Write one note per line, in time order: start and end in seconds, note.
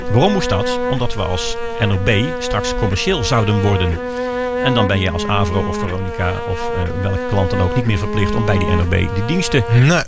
0.00 0.97 B3
0.97 1.94 A#3
1.94 2.92 B3
2.93 3.91 A#3
3.95 4.90 B3
4.90 5.89 G#3
5.89 6.87 A#3
6.87 7.85 B3
7.86 8.83 G#3
8.83 9.81 A#3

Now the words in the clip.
Waarom moest dat? Omdat we als NOB straks commercieel zouden worden. En dan ben je als Avro of Veronica of eh, welke klant dan ook niet meer verplicht om bij die NOB die diensten Nee.